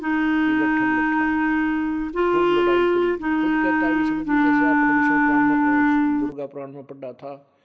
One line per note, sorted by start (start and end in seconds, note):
0.00 2.11 D#4
2.13 3.18 F4
3.19 4.24 D#4
4.24 6.32 D4